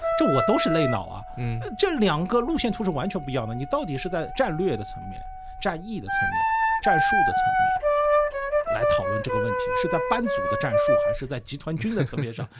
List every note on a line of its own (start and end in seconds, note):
0.00 0.97 E5
0.97 6.07 F#5
6.07 6.31 G5
6.31 6.80 A5
6.83 7.30 G5
7.30 7.79 F#5
7.82 8.30 D5
8.32 8.51 C#5
8.51 8.63 D5
8.65 8.77 E5
8.78 9.00 D5
9.00 9.25 C#5
9.27 10.23 B4
10.23 10.71 C#5
10.71 11.19 D5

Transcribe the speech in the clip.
这我都是类脑啊，嗯呃这两个路线图是完全不一样的。你到底是在战略的层面、战役的层面、战术的层面？来讨论这个问题，是在班组的战术，还是在集团军的层面上？